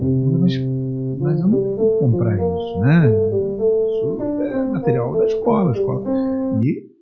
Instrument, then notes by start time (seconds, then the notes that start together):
tuba
0.00 C3
1.20 F3
1.51 G3
1.77 A3
2.12 F3
2.38 A#3
3.01 A3
3.31 G3
3.58 A3
4.19 D4
4.53 C4
4.82 A#3
5.12 A3
5.44 A#3
5.74 G3
6.05 C4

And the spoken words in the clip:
Mas, mas eu não tenho que comprar isso, né? Isso é material da escola, escola. E,